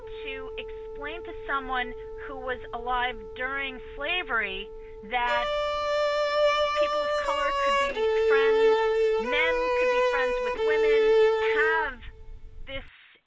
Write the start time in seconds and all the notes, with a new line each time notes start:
0.00 A4
5.27 D5
7.24 C#5
7.94 A4
9.24 B4
10.57 A4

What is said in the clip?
to explain to someone who was alive during slavery that people of color could be friends, men could be friends with women, have this